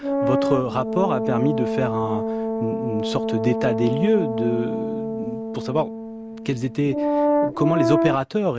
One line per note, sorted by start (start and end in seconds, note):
0.00 0.62 C#4
0.63 6.88 A3
6.90 7.53 D4
7.53 8.15 E4